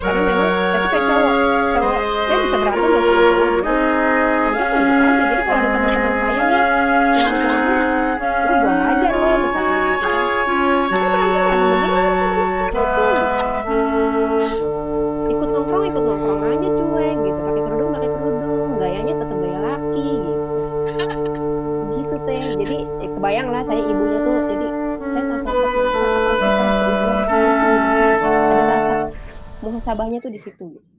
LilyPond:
<<
  \new Staff \with { instrumentName = "flute" } { \time 4/4 \tempo 4 = 66 fis''4 f''4 dis''4 cis''4 | dis''4 f''4 dis''4 f''4 | fis''4 f''8 fis''8 gis''2 | a''2 e''2 |
fis''1~ | fis''1~ | fis''1~ | fis''4 e''2 fis''4 | }
  \new Staff \with { instrumentName = "oboe" } { \time 4/4 cis''2 c''4 ais'4 | gis'1~ | gis'2 cis''2~ | cis''2 b'4 a'4~ |
a'1~ | a'1~ | a'1 | b'2 a'2 | }
  \new Staff \with { instrumentName = "clarinet" } { \time 4/4 ais'4 gis'4. fis'8 f'4 | dis'4 cis'4 gis4 cis'4 | dis'4 cis'8 dis'8 f'8 fis'8 gis'8 f'8 | fis'2 b4 cis'4 |
d'1~ | d'1~ | d'1~ | d'2 cis'4 a4 | }
  \new Staff \with { instrumentName = "bassoon" } { \time 4/4 fis4 cis'4 gis4 ais4 | c'4 cis'4 c'4 cis'4 | c'4 cis'4 cis8 dis'8 f'8 cis'8 | fis2 gis4 a4 |
d1~ | d1~ | d2 d'4. cis'8 | b8 a8 g4 a4 d4 | }
>>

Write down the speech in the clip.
Karena memang saya tuh kayak cowok. Cowok saya bisa berantem loh sama cowok dulu tonjok-tonjok aja. Jadi kalau ada teman-teman saya nih yang digangguin, uh, gue hajar loh misalkan gitu kan. Saya berantem berantem beneran sama anak cowok itu gitu. Ikut nongkrong, ikut nongkrong aja cuek gitu. Pakai kerudung, pakai kerudung. Gayanya tetap gaya laki gitu. Gitu teh. Jadi ya kebayang lah saya ibunya tuh. Jadi saya sempat merasa apa fitrah keibuan saya tuh di mana ya? Ada rasa muhasabahnya tuh di situ.